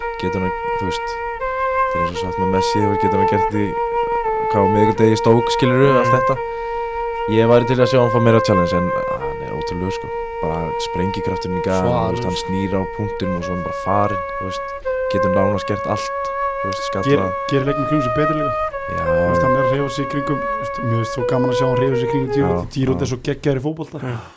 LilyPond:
\new Staff \with { instrumentName = "flute" } { \time 4/4 \tempo 4 = 85 ais'2 c''4 ais'4 | a'4 ais'4 a'4 ais'4 | c''4 ais'2 c''4~ | c''4 ais'2.~ |
ais'2~ ais'8. c''16 cis''4~ | cis''4 c''4 cis''2~ | cis''4 dis''4. cis''8 c''4 | cis''2 b'4 ais'8 gis'8 | }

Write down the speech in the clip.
getur hann, þú veist þetta er eins og sagt með Messi, þú veist, getur hann gert því hvað á miðvikudegi stók skilur Mm. allt þetta Ég væri til að sjá hann fá meira challenge en að, hann er ótrúlega sko bara sprengikrafturinn í gang, þú veist, Svalur. hann snýr á punktinum og svo er hann bara farinn, þú veist getur nánast gert allt, þú veist, skalla Ger- gerir leikmenn kringum sér betur líka Já, veist, hann er að reyfa sig í kringum þú veist, mér veist svo gaman að sjá hann reyfa sig í kringum Giroud já. er svo geggjaður í fótbolta Mm.